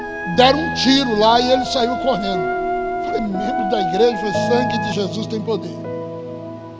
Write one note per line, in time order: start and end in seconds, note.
0.00 1.23 G#5
1.26 1.64 F#5
1.64 3.28 F5
3.30 4.10 F#5
4.10 4.92 G#5